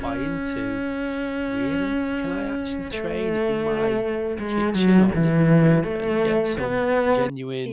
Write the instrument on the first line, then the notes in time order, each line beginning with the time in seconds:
cello
0.00 C#4
2.91 A3
4.39 G#3
4.73 F#3
5.14 E3
5.83 A3
6.59 B3